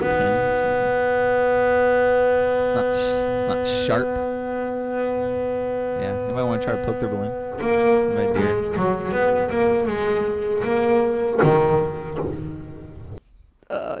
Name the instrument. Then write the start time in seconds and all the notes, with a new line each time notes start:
double bass
0.00 B3
7.61 A#3
8.37 G#3
8.76 F#3
9.12 B3
9.50 A#3
9.87 G#3
10.64 A#3
11.42 D#3